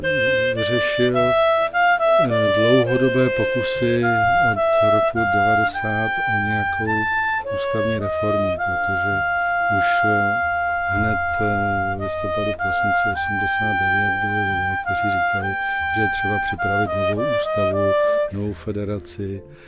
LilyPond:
\new Staff \with { instrumentName = "clarinet" } { \time 4/4 \tempo 4 = 105 c''4 d''4 e''4 f''8 e''8 | d''4 c''2 f''4 | e''4 f''4 g''2 | a''4 cis''4 dis''4 f''4~ |
f''1~ | f''4 dis''4 f''4 g''4~ | g''2 f''4 g''4~ | g''4 f''8 dis''8 d''8 dis''8 d''4 | }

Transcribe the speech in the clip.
vyřešil dlouhodobé pokusy od roku 90 o nějakou ústavní reformu, protože už hned eh, v listopadu, prosinci 89 byli lidé, kteří říkali, že je třeba připravit novou ústavu, novou federaci.